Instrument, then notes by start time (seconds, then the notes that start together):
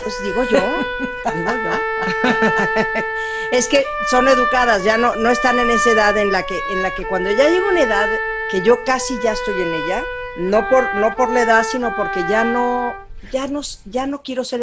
oboe
0.00 B4
1.26 A4
3.83 D5
4.77 C#5
5.11 D5
6.37 C#5
7.02 A4
8.96 B4
10.52 G4
11.16 A4
11.81 G4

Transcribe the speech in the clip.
Pues digo yo, digo yo. es que son educadas, ya no, no están en esa edad en la que, en la que cuando ya llega una edad que yo casi ya estoy en ella, no por, no por la edad, sino porque ya no, ya no, ya no quiero ser